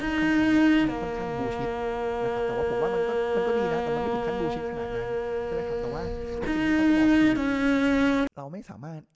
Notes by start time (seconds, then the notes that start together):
0.00 D#4
0.88 A#3
6.46 D#4
7.36 C#4